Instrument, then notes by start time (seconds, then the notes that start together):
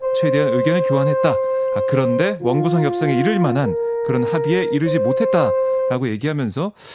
horn
0.00 C5
2.39 F4
3.62 A#4
4.84 C5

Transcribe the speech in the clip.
최대한 의견을 교환했다. 아, 그런데 원구성 협상에 이를 만한 그런 합의에 이르지 못했다라고 얘기하면서